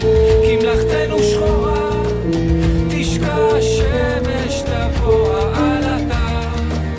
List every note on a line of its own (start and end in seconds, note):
0.01 1.09 A3
1.09 2.20 G#3
2.23 3.32 E3
3.32 3.88 A3
3.90 4.44 B3
4.44 5.00 C#4
5.04 5.55 A3
5.55 6.10 D4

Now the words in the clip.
כי מלאכתנו שחורה. תשקע השמש תבוא העלתה